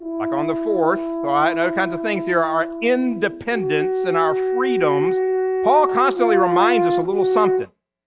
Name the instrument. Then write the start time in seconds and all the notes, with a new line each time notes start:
horn
0.00 E4
3.51 F#4
6.16 F4
7.04 F#4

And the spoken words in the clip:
like on the 4th, all right, and other kinds of things here, our independence and our freedoms, Paul constantly reminds us a little something.